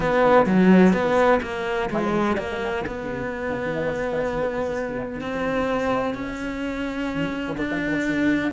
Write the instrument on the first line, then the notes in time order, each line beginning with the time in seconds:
cello
0.00 B3
0.46 F#3
0.93 B3
1.42 A#3
1.89 G#3
2.37 A#3
2.86 B3
5.21 C4
6.14 C#4
7.57 D4